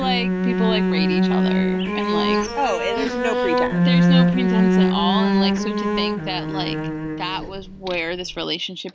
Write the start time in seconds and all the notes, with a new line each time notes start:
0.00 F#3
1.86 G#3
2.45 A#3
3.08 B3
3.70 F3
4.33 F#3
4.94 G3
5.58 G#3
6.17 D#3